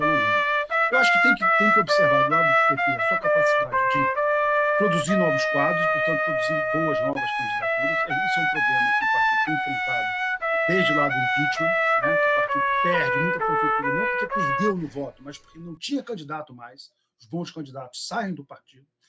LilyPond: \new Staff \with { instrumentName = "trumpet" } { \time 4/4 \tempo 4 = 130 d''4. e''8 f''4 e''4 | d''4 e''4 f''8 e''8 d''4 | c''4 d''2 dis''4~ | dis''2.~ dis''8 gis''8~ |
gis''8 e''4 fis''4 gis''4 a''8~ | a''8 fis''2 e''4. | fis''4 e''4 d''4 cis''4 | b'4 a'4 b'4 cis''4 | }